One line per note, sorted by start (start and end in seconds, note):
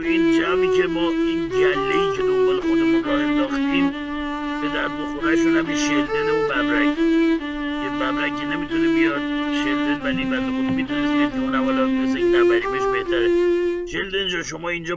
0.04 0.44 E4
0.44 0.86 F#4
0.86 1.50 E4
1.50 1.72 F#4
1.73 2.16 G4
2.16 2.59 F#4
2.62 3.03 E4
3.03 3.47 D4
3.48 3.91 C#4
3.91 5.20 D4
5.20 5.64 E4
5.66 6.07 D4
6.07 6.51 A4
6.53 6.96 D4
6.96 7.39 E4
7.39 8.69 D4
8.69 9.13 E4
9.14 9.99 D4
9.99 10.86 C4
10.88 11.30 D4
11.30 12.17 C4
12.17 12.60 F4
12.62 13.05 G4
13.05 13.92 F4